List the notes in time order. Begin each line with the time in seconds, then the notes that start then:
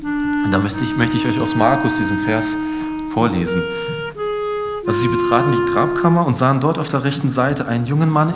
0.00 D4
0.70 D#4
3.43 A#4
4.15 G#4
4.83 F4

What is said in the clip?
Und da möchte ich, möchte ich euch aus Markus diesen Vers vorlesen. Also sie betraten die Grabkammer und sahen dort auf der rechten Seite einen jungen Mann